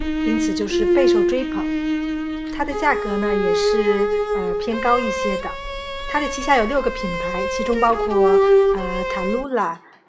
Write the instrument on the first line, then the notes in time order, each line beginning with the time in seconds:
viola
0.00 D#4
0.70 F4
1.36 D#4
2.70 G#4
4.72 C5
5.40 C#5
6.77 C5
7.74 A#4
7.93 G#4
8.10 G4
8.77 C5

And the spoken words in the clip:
因此就是备受追捧。它的价格呢也是呃偏高一些的。它的旗下有六个品牌，其中包括呃塔露拉、